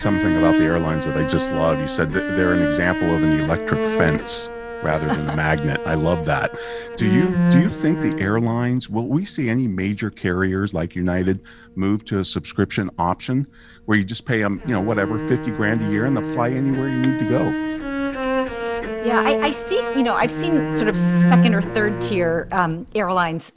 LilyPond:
\new Staff \with { instrumentName = "cello" } { \time 4/4 \tempo 4 = 86 dis'4 c'2 d'4 | dis'4 a4 ais2~ | ais2 fis8 f8 dis4 | ais1~ |
ais1~ | ais4 dis2. | dis'4. cis'8 c'8 ais8 a4 | ais4 dis4 f4 ais,4 | }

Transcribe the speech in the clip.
something about the airlines that I just love. You said that they're an example of an electric fence rather than a magnet. I love that. Do you do you think the airlines will we see any major carriers like United move to a subscription option where you just pay them, you know, whatever, 50 grand a year and they'll fly anywhere you need to go? Yeah, I, I see, you know, I've seen sort of second or third tier um, airlines